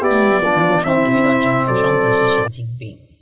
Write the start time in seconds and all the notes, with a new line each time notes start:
0.00 B3 E4 G4 D5
0.41 D4 F4
0.83 C4 E4 E5
1.66 F#3 A4 D5